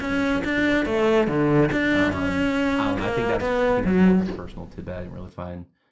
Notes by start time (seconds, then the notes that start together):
0.00 C#4
0.44 D4
0.85 A3
1.27 D3
1.72 D4
2.12 C#4
2.99 A#3
3.40 B3
3.84 F#3